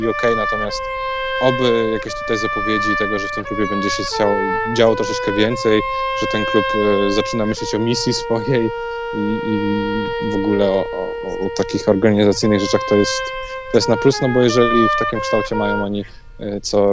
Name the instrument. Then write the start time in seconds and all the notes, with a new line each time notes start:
oboe
0.00 D5
0.68 C5
2.07 D5
3.44 C#5
4.11 A4
4.85 B4
5.49 C5
7.56 A#4
12.41 C5
13.79 A#4
14.11 G#4
14.48 D5
15.13 C5
15.51 A#4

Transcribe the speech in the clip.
i okej, natomiast oby jakieś tutaj zapowiedzi tego, że w tym klubie będzie się działo, działo troszeczkę więcej, że ten klub y, zaczyna myśleć o misji swojej i, i w ogóle o, o, o takich organizacyjnych rzeczach to jest, to jest na plus, no bo jeżeli w takim kształcie mają oni y, co